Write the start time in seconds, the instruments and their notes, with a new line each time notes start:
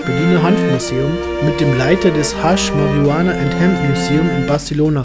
0.00 cello F3, viola C4, violin F5
0.06 violin A4
0.45 violin D#5
0.77 cello A#3, viola F4, violin A#4 D5
1.94 cello A3
2.31 cello G3, viola G4, violin D#5
3.06 cello F3, viola C4, violin A4 F5